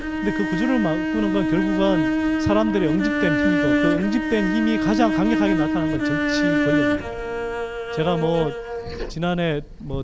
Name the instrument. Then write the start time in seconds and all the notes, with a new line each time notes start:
cello
0.00 D#4
2.99 D4
4.01 D#4
5.99 D4
7.00 A#3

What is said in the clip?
근데 그 구조를 바꾸는 건 결국은 사람들의 응집된 힘이고 그 응집된 힘이 가장 강력하게 나타난 건 정치 권력입니다. 제가 뭐 지난해 뭐